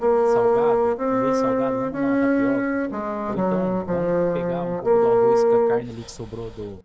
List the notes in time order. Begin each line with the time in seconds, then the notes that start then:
0.00 A#3
0.97 C4
1.92 C#4
2.91 G#3
3.35 F#3
3.86 F3
4.83 A#3